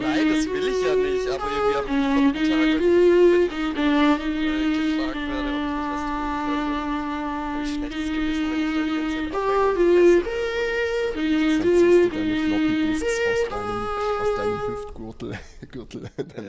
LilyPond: \new Staff \with { instrumentName = "viola" } { \time 4/4 \tempo 4 = 129 dis'4 fis'2 gis'4 | cis'4 dis'4 f'4. dis'8 | d'4 dis'2 d'4~ | d'1~ |
d'4 dis'2. | g'4 f'4 ais'2 | dis'4 f'4 dis'2 | ais'4 gis'2. | }